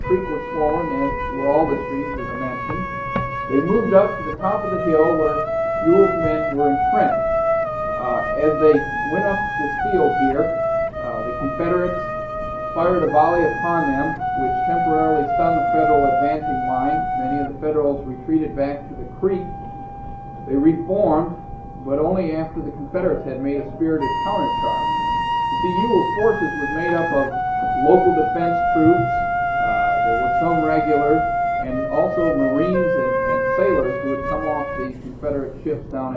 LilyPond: \new Staff \with { instrumentName = "flute" } { \time 4/4 \tempo 4 = 55 b'2 cis''2 | dis''4 e''4 fis''8 e''8 dis''4 | gis''4 fis''8 e''8 dis''2 | gis''4 fis''4 f''4 fis''4 |
g''1~ | g''2 ais''2 | gis''4 fis''4 f''2~ | f''4 dis''4 c''4 cis''4 | }